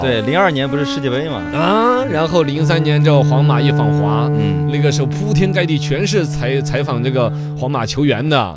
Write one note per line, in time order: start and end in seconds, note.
0.00 0.62 C4
0.62 1.26 C#4
1.27 2.55 D4
2.55 8.28 D3